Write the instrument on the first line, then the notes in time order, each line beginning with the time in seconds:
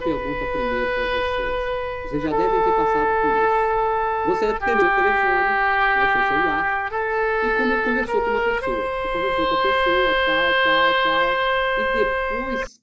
oboe
0.00 B4
2.30 A4
4.60 G4
6.90 A4
8.07 A#4
8.61 C5